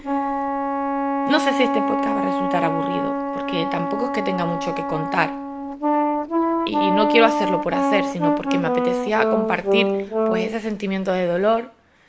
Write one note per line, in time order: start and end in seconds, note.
0.00 5.76 C#4
5.78 6.26 D4
6.27 6.70 E4
6.70 7.66 D4
7.66 8.14 C#4
8.17 8.41 D4
8.42 8.62 C#4
8.62 9.10 B3
9.12 9.60 A3
9.60 10.08 G3
10.08 10.56 A3